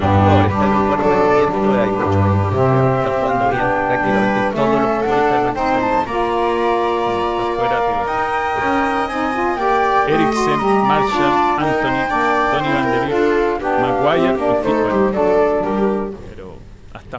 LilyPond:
<<
  \new Staff \with { instrumentName = "flute" } { \time 4/4 \tempo 4 = 119 g'4 b'4 d''4 b'4~ | b'4 e''4. f''8 g''4~ | g''4 e''4 fis''4 g''8 a''8 | ais''2. f''4 |
g''2 gis''4 g''4~ | g''8 c'''8 ais''4 a''4 g''4~ | g''2 f''4 g''8 f''8 | e''8 d''8 c''4 d''4 ais'4 | }
  \new Staff \with { instrumentName = "viola" } { \time 4/4 d'4 g'4 a'4 g'4~ | g'1 | b'4 a'2 c''4 | d''1 |
dis''2. d''4 | dis''4. d''4. ais'8 c''8 | d''4 c''8 ais'8 a'4 g'4~ | g'4 a'8 g'8 a'4 g'4 | }
  \new Staff \with { instrumentName = "saxophone" } { \time 4/4 b4 d'2.~ | d'4 c'2 d'4~ | d'4 cis'4 d'4 dis'4 | f'2. ais'4~ |
ais'2 dis'8 f'8 g'4~ | g'8 fis'8 g'4 f'4 dis'4 | d'4 e'4 f'4 d'4 | c'8 d'8 dis'4 d'2 | }
  \new Staff \with { instrumentName = "double bass" } { \time 4/4 g,4 g4 fis4 g4 | g,4 c4 c'4 b4 | g4 a4 d'4 c'4 | ais1 |
dis'4 cis'4 c'4 ais4 | a4 g4 d'4 dis'4 | ais4 c'4 d'4 b4 | c'8 ais8 a8 g8 fis4 g4 | }
>>